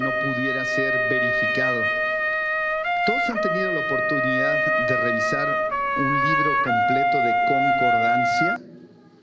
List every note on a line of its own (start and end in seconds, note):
0.00 2.84 D#5
2.84 3.31 F5
3.34 5.71 D#5
5.71 6.66 C#5
6.66 8.56 F5